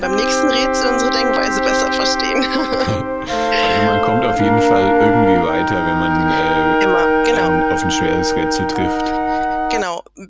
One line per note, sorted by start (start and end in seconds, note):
0.00 3.27 C4
0.00 4.35 D#4
0.00 3.27 G4
0.00 3.27 C5
3.27 4.38 A3
3.27 4.37 C5
3.27 5.45 F5
4.35 5.46 A#3
4.35 5.44 D4
4.35 9.83 A#4
5.46 8.73 D#3
5.46 9.83 D#4
5.46 8.72 G5
8.72 9.83 D#4
8.72 9.81 F#5